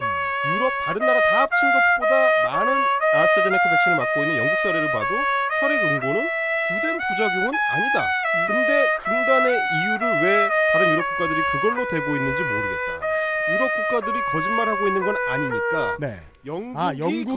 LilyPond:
\new Staff \with { instrumentName = "trumpet" } { \time 4/4 \tempo 4 = 120 cis''2 dis''4 f''4 | dis''4 cis''4 dis''4 f''4 | dis''2 cis''4 dis''4 | e''2 fis''4 gis''4 |
fis''8 e''8 dis''4 e''4 fis''4 | e''4 dis''4 cis''4. b'8~ | b'2 dis''2 | cis''2 b'4 ais'4 | }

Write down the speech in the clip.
음. 유럽 다른 나라 다 합친 것보다 많은 아스트라제네카 백신을 맞고 있는 영국 사례를 봐도 혈액 응고는 주된 부작용은 아니다. 근데 중단의 이유를 왜 다른 유럽 국가들이 그걸로 대고 있는지 모르겠다. 유럽 국가들이 거짓말하고 있는 건 아니니까 네. 영국이, 아, 영국이-